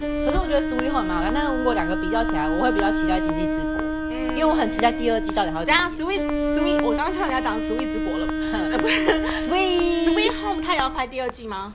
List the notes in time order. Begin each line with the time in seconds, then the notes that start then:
0.00 D4
0.40 D#4
6.15 D4
7.03 D#4